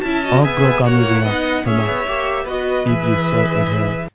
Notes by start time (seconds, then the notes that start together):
0.00 C#4 E4 E5 A5
0.23 F#4 D#5
0.42 B3 G#4 E5 G#5
0.84 A#3 F#4 C#5 F#5
1.06 E4
1.22 B3 D#4 D#5
1.64 C#4 G#4 C#5 E5
1.86 B3
2.06 A#3 G4
2.43 B3 F#4 B4 D#5
2.85 E3 G#4 E5